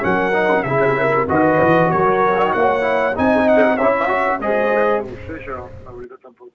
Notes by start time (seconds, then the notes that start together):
0.00 F#3 C#4 A#4 F#5
0.33 D#4
0.63 C#3 E4 G#4 E5
0.97 A#4
1.28 D#3 F#4 B4 D#5
1.61 E3
1.90 F#3 A#4 C#5
2.52 A#3 C#5 F#5
2.80 E4
3.15 C4 D#4 D#5 G#5
3.48 F#5
3.75 C#4 E4 C#5 E5
4.08 F#4
4.40 G#3 G#4 C5 D#5